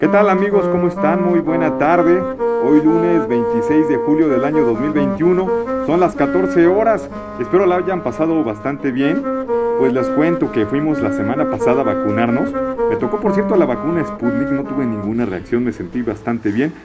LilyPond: \new Staff \with { instrumentName = "bassoon" } { \time 4/4 \tempo 4 = 127 g4 f4 g4 c4 | c'4 ais4 a4 ais4~ | ais4 c'8 ais8 gis8 g8 gis8 ais8 | c'8 gis8 cis'4 cis4 gis4~ |
gis2. cis'8 c'8 | ais4 c'4 gis4 cis'4 | c'8 ais8 c'4 cis'8 c'8 ais8 gis8 | g4 gis4 cis'4 gis4 | }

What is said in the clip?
¿Qué tal amigos? ¿Cómo están? Muy buena tarde. Hoy lunes 26 de julio del año 2021. Son las 14 horas. Espero la hayan pasado bastante bien. Pues les cuento que fuimos la semana pasada a vacunarnos. Me tocó por cierto la vacuna Sputnik, no tuve ninguna reacción, me sentí bastante bien.